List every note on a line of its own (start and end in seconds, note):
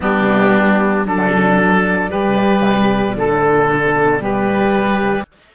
0.00 1.04 G3
0.00 1.05 B3
0.00 1.06 D4
0.00 1.05 G4
1.04 2.10 F#3
1.04 2.09 D4
1.04 2.10 A4
1.04 5.24 D5
2.09 3.15 G3
2.09 3.15 G4
2.09 3.16 B4
3.15 4.20 D3
3.15 4.19 A4
3.15 4.23 A4
4.19 5.24 G3
4.19 5.24 G4
4.19 5.24 B4